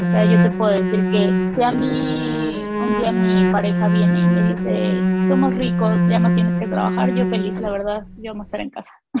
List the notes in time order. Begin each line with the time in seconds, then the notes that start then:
0.00 F3
0.51 F#3
1.53 D#3
2.53 G#3
3.05 F#3
3.55 F3
4.57 F#3
5.61 F3
6.61 F#3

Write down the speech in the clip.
O sea, yo te puedo decir que si a mí un día mi pareja viene y me dice, somos ricos, ya no tienes que trabajar, yo feliz, la verdad, yo vamos a estar en casa.